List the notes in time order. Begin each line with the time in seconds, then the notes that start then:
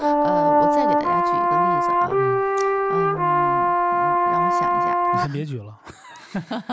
0.00 D4
1.03 F4
2.10 G4
3.16 F4